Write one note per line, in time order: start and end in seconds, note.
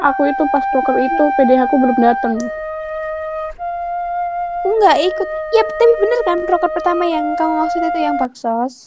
0.00 2.34 G5
2.34 3.51 D#5
3.57 4.75 F5
4.75 7.09 D#5
7.09 8.25 F5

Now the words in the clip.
aku itu pas proker itu PDH aku belum datang. Aku nggak ikut. Ya, tapi bener kan proker pertama yang kamu maksud itu yang baksos?